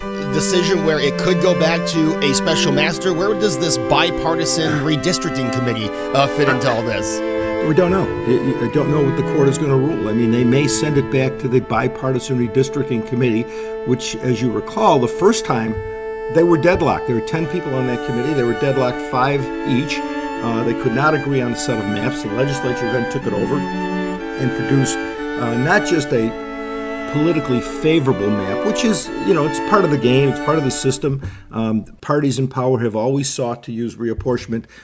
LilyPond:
<<
  \new Staff \with { instrumentName = "violin" } { \time 4/4 \tempo 4 = 62 d''2. c''4~ | c''4 e''4 d''4 c''4 | b'2 a'2 | e''1~ |
e''2 fis''2 | a''4. g''8 fis''4 g''4 | a''4 g''4 fis''4 e''4~ | e''4 d''4 a''4 fis''4 | }
  \new Staff \with { instrumentName = "violin" } { \time 4/4 b'4 c''4 b'4 g'4~ | g'2 gis'4 a'4~ | a'4 gis'4 e'2 | a'1~ |
a'1~ | a'2. b'4 | a'1~ | a'8 gis'8 fis'4 a'2 | }
  \new Staff \with { instrumentName = "viola" } { \time 4/4 g'4 a'4 g'8 f'8 e'4~ | e'4 c'4 d'4 e'4 | f'4 e'8 d'8 cis'2~ | cis'1~ |
cis'2 d'2 | e'8 d'8 e'4 d'2 | cis'8 d'8 e'4 d'4 cis'4~ | cis'4 d'4 e'4 d'4 | }
  \new Staff \with { instrumentName = "cello" } { \time 4/4 g4 f4 g4 c4~ | c4 c'4 b4 a4 | d4 e4 a,2 | a1~ |
a2 d'2 | cis'2 d'4 b4 | fis4 cis'4 d'4 a4~ | a4 b4 cis'4 d'4 | }
>>